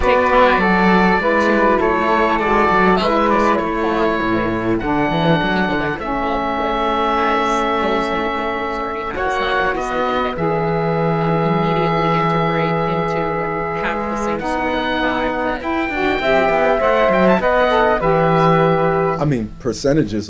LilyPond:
<<
  \new Staff \with { instrumentName = "oboe" } { \time 4/4 \tempo 4 = 100 d''2. cis''4 | d''4 e''8 d''8 cis''2 | fis''2 e''2~ | e''2.~ e''16 fis''8.~ |
fis''16 dis''4 e''2~ e''8.~ | e''1 | fis''2 g''2 | fis''8 g''16 a''16 fis''4 e''2 | }
  \new Staff \with { instrumentName = "flute" } { \time 4/4 b'4 a'4 b'4 a'4~ | a'4 b'4 a'2~ | a'1~ | a'2.~ a'16 cis''8.~ |
cis''16 b'2.~ b'8.~ | b'1~ | b'2. e''4~ | e''4 dis''4 b'2 | }
  \new Staff \with { instrumentName = "saxophone" } { \time 4/4 fis'2 e'2 | fis'4 e'2. | d'2 cis'2~ | cis'2.~ cis'16 fis'8.~ |
fis'4~ fis'16 gis'2~ gis'8.~ | gis'1 | dis'2 e'8 fis'8 g'4 | c''4 b'8 a'8 g'2 | }
  \new Staff \with { instrumentName = "cello" } { \time 4/4 b4 fis4 gis4 a4 | gis8 fis8 gis4 a4 a,4 | d8 e8 fis8 d8 a2~ | a2.~ a16 ais8.~ |
ais16 b4 e2~ e8.~ | e2. gis4 | b2 e'8 d'8 c'8 b8 | a8 fis8 b4 e2 | }
>>